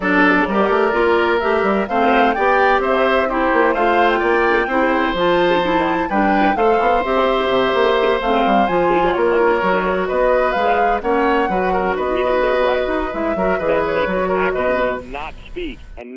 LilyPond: <<
  \new Staff \with { instrumentName = "flute" } { \time 4/4 \tempo 4 = 128 d''2. e''4 | f''4 g''4 e''4 c''4 | f''8. g''2~ g''16 a''4~ | a''4 g''4 f''4 e''4~ |
e''4. f''4 gis''4 cis''8~ | cis''4. dis''4 f''4 fis''8~ | fis''4. dis''2~ dis''8 | e''4 dis''8 cis''4. dis''4 | }
  \new Staff \with { instrumentName = "oboe" } { \time 4/4 a'4 ais'2. | c''4 d''4 c''4 g'4 | c''4 d''4 c''2~ | c''4 b'4 c''2~ |
c''2.~ c''8 ais'8~ | ais'4. b'2 cis''8~ | cis''8 b'8 ais'8 b'2~ b'8~ | b'8 ais'8 b'4. ais'8 b'4 | }
  \new Staff \with { instrumentName = "clarinet" } { \time 4/4 d'4 g'4 f'4 g'4 | c'4 g'2 e'4 | f'2 e'4 f'4 | e'4 d'4 a'4 g'4~ |
g'4. c'4 f'4.~ | f'8 fis'2 gis'4 cis'8~ | cis'8 fis'2.~ fis'8 | e'8 fis'8 gis'4 fis'2 | }
  \new Staff \with { instrumentName = "bassoon" } { \time 4/4 fis4 g8 a8 ais4 a8 g8 | a4 b4 c'4. ais8 | a4 ais4 c'4 f4~ | f4 g4 a8 b8 c'4 |
c8 ais4 a8 g8 f4 ais8~ | ais8 fis4 b4 gis4 ais8~ | ais8 fis4 b2 dis'8 | gis8 fis8 e4 fis4 b,4 | }
>>